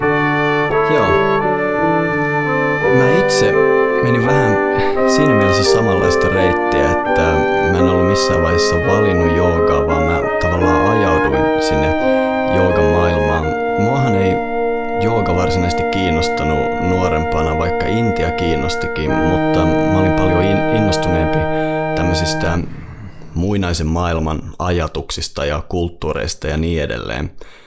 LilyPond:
<<
  \new Staff \with { instrumentName = "trumpet" } { \time 4/4 \tempo 4 = 85 d''4 cis''4 d''2~ | d''2. dis''4 | d''2 g''4 dis''4~ | dis''2 f''8 dis''8 gis''4 |
g''2 gis''4 f''4~ | f''1~ | f''2. g''4~ | g''1 | }
  \new Staff \with { instrumentName = "horn" } { \time 4/4 a'1~ | a'8 g'4 fis'16 g'2~ g'16~ | g'4 f'4 g'2 | gis'2. ais'4~ |
ais'4 c''2 ais'4~ | ais'1~ | ais'1~ | ais'1 | }
  \new Staff \with { instrumentName = "trombone" } { \time 4/4 fis'4 e'4 d'4. c'8 | b4 c'4 d'4 c'4 | ais8 c'8 d'2 c'4~ | c'8 cis'8 dis'8 c'8 cis'8 dis'8 f'4 |
dis'2. d'4~ | d'1~ | d'2. dis'4~ | dis'1 | }
  \new Staff \with { instrumentName = "tuba" } { \time 4/4 d4 a8 g8 fis8 e8 d4 | g4 a4 b4 c'4 | g8 a8 ais4 b4 c'4 | gis8 ais8 c'8 gis8 cis'4 d'4 |
dis'4 c'4 gis4 ais4~ | ais1~ | ais2. dis4~ | dis1 | }
>>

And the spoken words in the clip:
Joo. Mä itse menin vähän siinä mielessä samanlaista reittiä, että mä en ollut missään vaiheessa valinnut joogaa, vaan mä tavallaan ajauduin sinne joogan maailmaan. Muahan ei jooga varsinaisesti kiinnostanut nuorempana, vaikka Intia kiinnostikin, mutta mä olin paljon innostuneempi tämmöisistä muinaisen maailman ajatuksista ja kulttuureista ja niin edelleen.